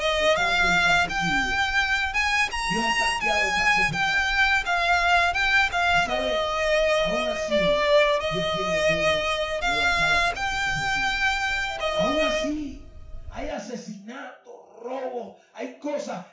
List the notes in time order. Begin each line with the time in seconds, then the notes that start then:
0.00 D#5
0.35 F5
1.09 G5
2.13 G#5
2.51 A#5
3.20 G#5
3.92 G5
4.65 F5
5.33 G5
5.72 F5
6.08 D#5
7.50 D5
8.19 D#5
9.61 F5
10.35 G5
11.80 D#5